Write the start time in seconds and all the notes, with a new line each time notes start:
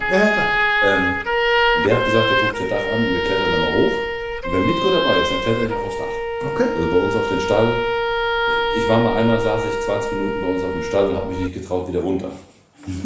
0.00 G#4
1.25 A#4
1.90 C5
2.53 A#4
4.42 C5
5.69 A#4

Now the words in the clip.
Ja, ja, klar. Ähm, und der hat gesagt, der guckt sich das Dach an und wir klettern da mal hoch. Und wenn Mitko dabei ist, dann kletter ich auch aufs Dach. Okay. Also bei uns auf den Stall. Ich war mal einmal, saß ich 20 Minuten bei uns auf dem Stall und habe mich nicht getraut, wieder runter.